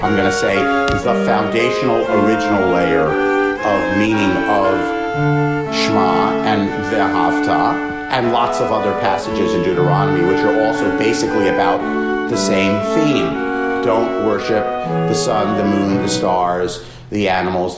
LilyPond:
<<
  \new Staff \with { instrumentName = "clarinet" } { \time 4/4 \tempo 4 = 117 fis''4 f''4 dis''2 | f''2 g''4 gis''4 | g''4 f''2 e''4~ | e''4 fis''2. |
e''4 d''4 cis''4 fis''4~ | fis''2 g''4 fis''4 | e''2 fis''4 e''4 | dis''4 cis''2 b'4 | }
  \new Staff \with { instrumentName = "violin" } { \time 4/4 cis''2. c''4~ | c''4 ais'8 gis'8 g'4 c''4 | ais'8 a'2.~ a'8~ | a'1 |
b'2 a'2~ | a'2 b'4 fis'4 | b'4 a'8 g'8 fis'2~ | fis'4 gis'4 fis'8 e'8 dis'4 | }
  \new Staff \with { instrumentName = "clarinet" } { \time 4/4 ais'4 gis'4 ais'4 gis'4 | f'8 dis'8 cis'4 d'4 dis'4 | e'2 d'4 cis'4~ | cis'4 d'2. |
b2 e'4 d'4~ | d'1~ | d'4 cis'2. | b2 ais4 fis4 | }
  \new Staff \with { instrumentName = "double bass" } { \time 4/4 fis4 cis'4 g4 gis4 | a4 ais4 b4 c'4 | cis'4 d'4 d4 a4~ | a4 d'2. |
gis2 a4 d4 | d'4 cis'4 b4 a4 | g4 a4 ais2 | b4 e4 fis4 b,4 | }
>>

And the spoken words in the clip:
i'm going to say the foundational original layer of meaning of Shema and Ve'ahavta, and lots of other passages in Deuteronomy, which are also basically about the same theme. Don't worship the sun, the moon, the stars, the animals,